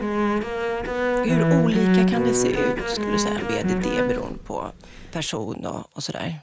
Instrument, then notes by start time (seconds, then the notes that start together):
cello
0.00 G#3
0.42 A#3
0.85 B3
1.27 E3
1.74 F#3
2.11 B2
2.54 B3
2.79 A#3
2.96 G#3
3.41 A#3
3.62 F#3
3.81 B3